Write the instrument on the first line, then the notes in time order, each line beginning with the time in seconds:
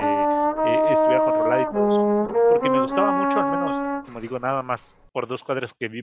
trombone
0.00 D4
0.55 D#4
1.71 G#3
2.30 A#3
2.59 C4
2.88 C#4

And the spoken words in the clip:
estuviera controlada y todo eso porque me gustaba mucho, al menos, como digo, nada más por dos cuadros que vi